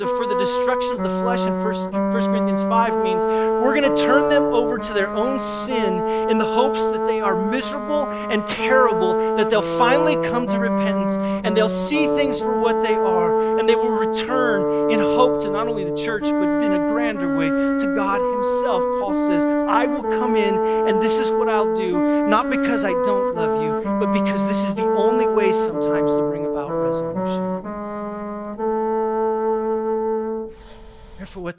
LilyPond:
\new Staff \with { instrumentName = "bassoon" } { \time 4/4 \tempo 4 = 63 b4 fis4 g4 a4 | d4 gis4 a2 | gis4 a4 e4 g4 | fis8 d8 a2 d4~ |
d4 d'4 cis'4 b4 | d'4 a2 d'8 cis'8 | b8 a8 g4 a4 d4 | e8 fis8 gis4 a2 | }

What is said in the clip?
of for the destruction of the flesh in 1, 1 Corinthians 5 means we're going to turn them over to their own sin in the hopes that they are miserable and terrible, that they'll finally come to repentance and they'll see things for what they are and they will return in hope to not only the church, but in a grander way to God himself. Paul says, I will come in and this is what I'll do, not because I don't love you, but because this is the only way sometimes to bring about resolution. Therefore, what